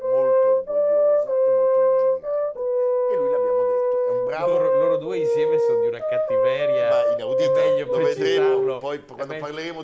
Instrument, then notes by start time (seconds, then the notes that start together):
horn
0.00 C5
0.66 D5
1.26 C5
2.23 D5
2.55 B4
4.39 C5
5.02 A#4
5.99 D#5
6.28 C5
6.58 D5
7.21 C5
7.86 B4
8.15 G4